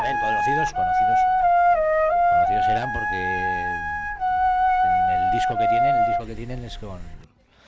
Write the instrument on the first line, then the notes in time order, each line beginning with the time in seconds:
flute
0.00 G#5
0.73 F#5
1.42 F5
1.75 D#5
2.09 F5
2.44 F#5
2.80 G#5
4.17 F#5
5.53 F5